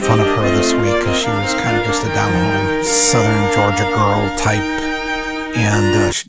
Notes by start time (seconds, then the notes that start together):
0.00 C4 D#4 G4 D#5
0.21 A#3 D4
0.39 A3 C4 F4
0.80 A#3 D5
1.02 C4 D#5
1.21 D4 A#4 F5
1.41 C4 D#4
1.64 D4 F4
1.85 A#3 D4
2.05 D#3 D#4 G5
2.27 F3
2.49 G3
2.63 D#3
2.85 A#3 D4 F5
4.46 D#4 G5
5.53 G#5
5.70 D4 F4 A#5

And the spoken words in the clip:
fun of her this week because she was kind of just a down home Southern Georgia girl type, and uh, she